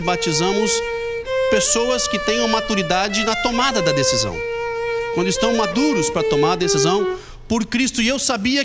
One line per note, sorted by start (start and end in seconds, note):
0.00 1.23 A#4
1.25 1.65 C5
1.65 3.08 D5
3.09 3.29 E5
3.30 3.50 F5
3.52 3.59 C5
3.59 3.69 F5
3.69 4.31 C5
4.32 5.34 A#4
5.34 5.54 C5
5.54 5.73 D5
5.73 6.15 A#4
6.17 6.58 A4
6.61 6.97 G4
6.97 7.18 F#4